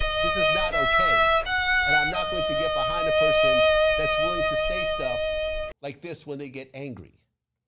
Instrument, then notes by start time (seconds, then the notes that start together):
violin
0.00 D#5
0.71 E5
1.45 F#5
2.13 D#5